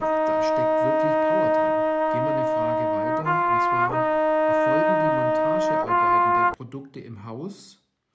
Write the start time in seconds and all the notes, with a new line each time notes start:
0.01 D#4
3.25 F4
3.91 D#4
5.87 F4